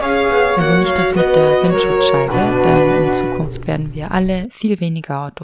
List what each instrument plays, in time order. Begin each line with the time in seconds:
0.00 double bass C#4, viola G#4, flute C#5, violin F5
0.29 double bass B3
0.58 double bass A#3, viola F#4, violin F#5
0.84 double bass F#3, violin F5
1.15 double bass B3, flute B4, violin D#5
1.70 double bass F#3, flute A#4, violin C#5
2.29 double bass B2, viola D4, flute F#4, violin B4